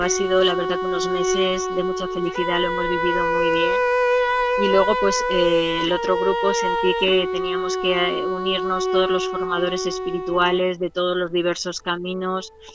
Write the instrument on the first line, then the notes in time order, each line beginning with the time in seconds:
violin
0.02 F#4
2.34 B4
5.89 A#4
7.07 F#4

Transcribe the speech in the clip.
Ha sido, la verdad, unos meses de mucha felicidad, lo hemos vivido muy bien y luego pues eh, el otro grupo sentí que teníamos que eh, unirnos todos los formadores espirituales de todos los diversos caminos